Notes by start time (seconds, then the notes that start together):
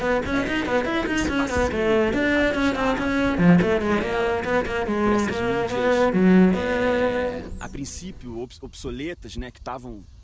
0.00 B3
0.25 C#4
0.47 D#4
0.65 B3
0.85 E4
1.06 D#4
1.28 C#4
1.49 B3
1.71 A3
2.13 D4
2.54 C#4
2.75 C4
2.98 C#4
3.38 F3
3.61 A3
3.81 G#3
4.01 A#3
4.44 B3
4.65 A#3
4.86 G#3
5.29 A#3
5.70 B3
6.12 F#3
6.53 B3